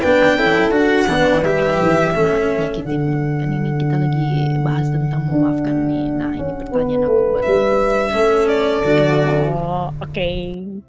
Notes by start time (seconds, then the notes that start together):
0.00 B3 D4 B4 G5
0.35 C#4 E4 A4
0.71 D4 F#4 F#5
1.07 B3 D4 B4
1.43 G3 G4 E5
1.82 E3
2.14 A3 C#4 A4
2.83 D3 D4 F#5
5.31 D4
6.37 C#4
6.70 B3 B4
7.06 A3
7.41 G3 E5
8.12 A3 C#4 A4
8.47 D5
8.83 D3 F#4